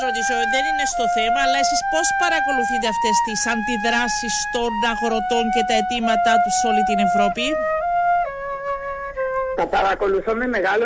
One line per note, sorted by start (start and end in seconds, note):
0.00 0.90 G5
0.91 1.80 F5
1.80 2.82 G5
2.82 3.27 A#5
3.27 4.62 G#5
4.66 4.88 A#5
4.88 5.08 G#5
5.08 5.99 F#5
6.01 6.44 F5
6.44 6.89 F#5
6.89 7.34 F5
7.36 7.80 D#5
7.80 8.24 F5
8.24 9.14 C#5
9.15 9.60 C5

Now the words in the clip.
ρωτήσω, δεν είναι στο θέμα, αλλά εσείς πώς παρακολουθείτε αυτές τις αντιδράσεις των αγροτών και τα αιτήματά τους σε όλη την Ευρώπη; Τα παρακολουθώ με μεγάλο